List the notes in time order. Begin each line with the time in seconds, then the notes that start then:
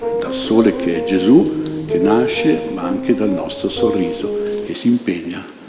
0.01 A#3
0.24 C4
0.51 C#4
0.72 C4
0.93 A#3
1.40 D#3
1.88 A3
2.34 A#3
2.81 C4
3.26 C#4
3.76 A#3
4.22 G#3